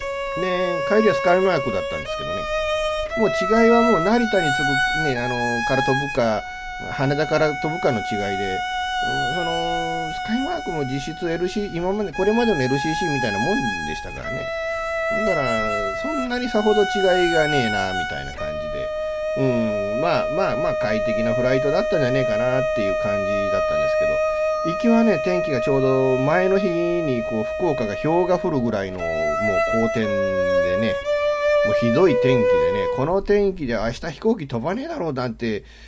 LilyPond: \new Staff \with { instrumentName = "violin" } { \time 4/4 \tempo 4 = 58 cis''2 dis''4 e''4 | fis''4 gis''4 fis''2~ | fis''2.~ fis''8. gis''16~ | gis''4.~ gis''16 e''2 fis''16~ |
fis''4.~ fis''16 dis''2~ dis''16~ | dis''1~ | dis''1 | e''4 cis''4 d''4 b'4 | }